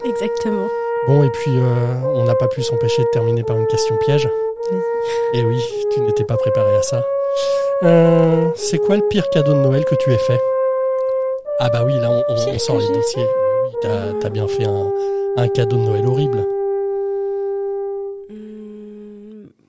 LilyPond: \new Staff \with { instrumentName = "horn" } { \time 4/4 \tempo 4 = 105 ais'2.~ ais'8 c''8~ | c''8 ais'4. a'2 | ais'2 gis'4 c''4 | cis''2 c''8 ais'8 gis'4 |
cis''4 c''2. | d''2 ais'4 c''4 | ais'8 gis'8 g'2.~ | g'1 | }